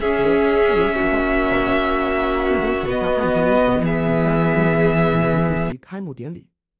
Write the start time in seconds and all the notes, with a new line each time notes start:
0.00 C#4 G#4 E5
0.95 A#3 F#4
2.85 B3 D#5
3.79 E3 G#4 E5